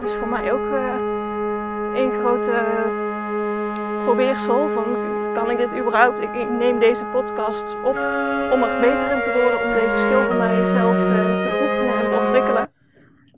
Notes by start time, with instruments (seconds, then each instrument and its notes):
0.00 cello G#3, trombone G#4, horn C5, trumpet D#5
7.93 cello C#4, horn C#5, trumpet F5
8.53 cello C4
9.10 cello A#3, trombone A#4
9.74 cello G#3
10.29 cello F#3, trumpet D#5
11.48 cello G#3, trombone G#4, horn C5
12.10 trombone F#4